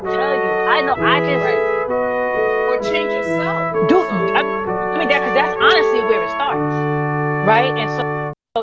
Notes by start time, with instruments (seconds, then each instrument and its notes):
0.00 tuba F#3, trombone F#4, horn A4, trumpet D#5
0.94 tuba E3, trombone G#4, horn B4, trumpet E5
1.42 tuba A3
1.87 tuba B3, trombone F#4, trumpet D#5
2.34 tuba A3
2.78 tuba G#3, trombone E4, trumpet E5
3.25 tuba E3
3.72 tuba A3, horn A4, trumpet C#5
4.17 tuba G3
4.65 tuba F#3, trombone F#4, trumpet D5
5.55 tuba A3, trombone G4, trumpet C#5
6.01 trombone E4
6.50 tuba D3, trombone F#4, trumpet D5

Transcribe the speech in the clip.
tell you. I know, I just. Right. Or change yourself. Do, so I, you, you I mean, that, cause that's honestly where it starts. Right? And so so